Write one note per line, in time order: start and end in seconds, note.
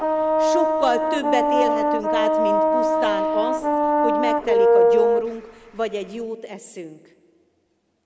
0.00 1.21 D#4
1.21 2.02 D4
2.02 3.61 D#4
3.61 4.42 D4
4.43 5.24 A#3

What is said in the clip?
sokkal többet élhetünk át, mint pusztán azt, hogy megtelik a gyomrunk, vagy egy jót eszünk.